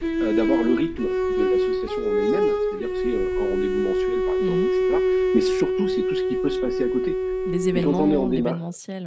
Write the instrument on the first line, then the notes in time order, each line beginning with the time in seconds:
viola
0.01 E4
0.97 F#4
1.87 G#4
2.79 F#4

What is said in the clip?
euh, d'avoir le rythme de l'association en elle-même, c'est-à-dire que c'est euh, un rendez-vous mensuel, par exemple, mmh etc. Mais surtout, c'est tout ce qui peut se passer à côté. Les événements, l'événementiel.